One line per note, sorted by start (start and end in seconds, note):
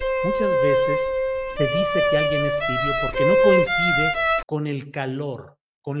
0.00 1.56 C5
1.56 2.60 D5
2.60 3.12 E5
3.14 3.66 C5
3.66 4.14 F5
4.14 4.40 E5